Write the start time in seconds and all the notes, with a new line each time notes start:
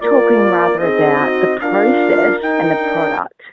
0.00 A#3 F4 A#4 D5
0.79 C4 D#4 G#4 D#5
1.18 F#4
1.60 D4 F4 A#4 F5
2.39 D#4 G5
2.78 D4